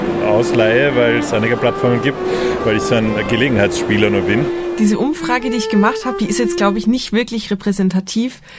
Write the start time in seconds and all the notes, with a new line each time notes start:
0.00 F4
0.86 D4
1.30 G4
2.15 F#4
2.58 G4
3.04 C5
3.45 F4
5.17 E4
5.39 A4
6.01 G4
6.25 F4